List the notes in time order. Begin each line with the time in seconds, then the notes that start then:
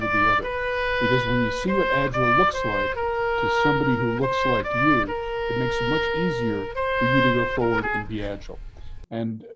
0.00 D5
0.43 B4
1.67 C5
2.12 D5
2.53 C5
2.95 A#4
4.21 C5
4.63 D5
5.07 A#4
6.75 C5
7.60 A#4
7.82 G#4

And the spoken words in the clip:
with the other. Because when you see what agile looks like, to somebody who looks like you, it makes it much easier for you to go forward and be agile. And